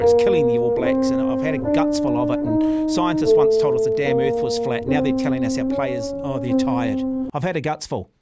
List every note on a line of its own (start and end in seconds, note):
0.00 0.81 A#3
0.82 1.63 C4
1.64 2.45 D4
2.45 3.23 D#4
3.23 4.04 A3
4.05 4.86 A#3
4.88 5.69 C4
5.69 6.48 C#4
6.48 7.29 C4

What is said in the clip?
It's killing the All Blacks. And I've had a guts full of it. And scientists once told us the damn earth was flat. Now they're telling us our players, oh, they're tired. I've had a guts full.